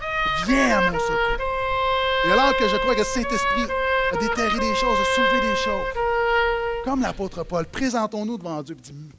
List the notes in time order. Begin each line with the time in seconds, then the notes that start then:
0.00 D#5
0.47 C#5
0.68 C5
0.92 A#4
1.38 C5
3.21 C#5
3.68 C5
4.13 A#4
4.35 D#5
4.57 C5
5.95 A#4